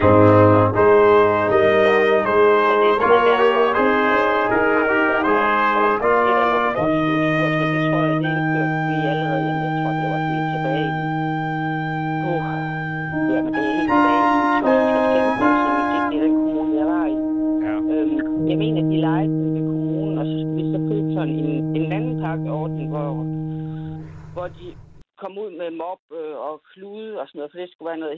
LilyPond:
<<
  \new Staff \with { instrumentName = "trumpet" } { \time 4/4 \tempo 4 = 80 gis'4 c''4 dis''4 c''4 | cis''4 c''4 ais'4 c''4 | d''4 dis''2 g''4~ | g''1~ |
g''2 gis''8 ais''4 gis''8~ | gis''4. g''2~ g''8~ | g''1~ | g''1 | }
  \new Staff \with { instrumentName = "horn" } { \time 4/4 dis'4 gis'4 ais'4 gis'4 | ais'4 dis'2. | ais'1~ | ais'1~ |
ais'2.~ ais'8 c''8~ | c''8 ais'2.~ ais'8~ | ais'1~ | ais'1 | }
  \new Staff \with { instrumentName = "trombone" } { \time 4/4 c'4 dis'2. | f'8 g'8 gis'4. g'8 gis'4 | f'4 dis'2.~ | dis'1~ |
dis'2~ dis'8 f'4 dis'8~ | dis'8 f'4 dis'2~ dis'8~ | dis'1~ | dis'1 | }
  \new Staff \with { instrumentName = "tuba" } { \time 4/4 gis,4 gis4 g4 gis4 | ais4 c'8 cis'8 dis'4 gis4 | ais4 dis2.~ | dis1~ |
dis4. dis'4 d'4 c'8~ | c'8 d'4 dis'2~ dis'8~ | dis'8 dis2.~ dis8~ | dis1 | }
>>